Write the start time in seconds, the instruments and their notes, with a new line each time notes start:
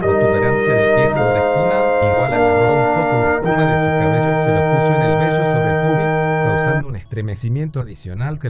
0.00 tuba G3, trombone D#4, horn A#4, trumpet D#5
1.15 tuba G#3, horn C5, trumpet F5
2.28 tuba A#3, trombone D4, horn A#4
3.42 tuba D#3, trombone D#4, trumpet G5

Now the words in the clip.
protuberancia de piel no era espuma, igual agarró un poco de espuma de su cabello y se lo puso en el vello sobre el pubis, causando un estremecimiento adicional que